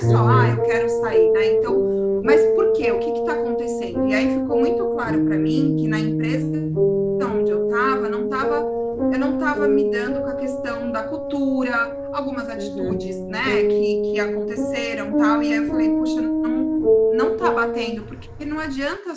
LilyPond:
\new Staff \with { instrumentName = "tuba" } { \time 4/4 \tempo 4 = 107 ais,4 ais4 a4 g4 | a4 ais2 c'4 | ais4 dis2. | g4 gis2 ais4 |
c'4 gis4 cis'2~ | cis'2. fis4 | gis2 cis'4 d'4 | dis'2 a4 ais4 | }